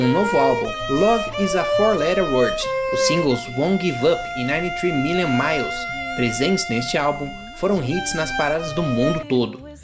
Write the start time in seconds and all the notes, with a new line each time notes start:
0.00 A#4
0.64 D#5
1.32 D5
1.97 D#5
2.61 C5
3.29 F5
7.89 G5
8.59 D#5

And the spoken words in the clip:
um novo álbum, Love is a Four Letter Word. Os singles Won't Give Up e 93 Million Miles, presentes neste álbum, foram hits nas paradas do mundo todo.